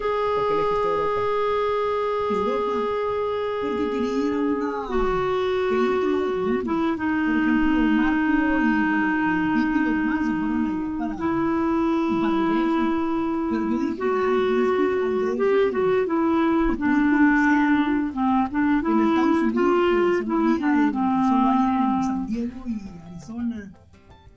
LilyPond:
\new Staff \with { instrumentName = "clarinet" } { \time 4/4 \tempo 4 = 86 gis'1~ | gis'2. fis'4~ | fis'4. e'8 dis'2~ | dis'1 |
e'1 | fis'2 g'8 fis'8 e'4 | d'2 c'8 d'8 e'4 | f'4 e'8 d'8 c'2 | }